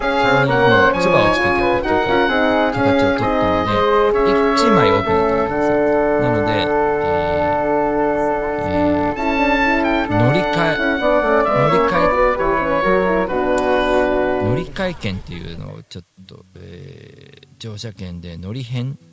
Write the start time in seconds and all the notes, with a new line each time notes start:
0.00 C#4 G#4 F5
0.24 C4
0.46 A#3 A#4 F#5
0.70 C5
0.92 F3 C#5 G#5
1.15 D#4
1.35 C#3 F4
1.61 B4
1.81 D#4 F#4 A#4 F#5
2.07 C#4 F4
2.28 C4 D#4 G#4
2.73 C#4 F5
3.19 C4 D#4 D#5
3.65 G#3 G#4 C5
4.12 C#4 C#5 E5
4.56 A4
4.79 B4
5.04 A3 C#4 A4
5.47 D3 D4 F#5
8.70 D4
9.15 C#4 E4 A5
9.37 D4
9.62 E4
9.83 G5
10.07 D4 F#5
10.75 C#4 E4
10.99 B3 D4 D5
11.21 A3 C#4
11.44 G#3 B3 E5
11.68 A#3 C#4 C#5
11.91 B3 D4 D5
12.11 F#4 B4
12.35 E3 G4 C#5
12.60 C#4
12.82 F#3 F#4 A#4
13.05 E4
13.27 B2 D4 F#4 B4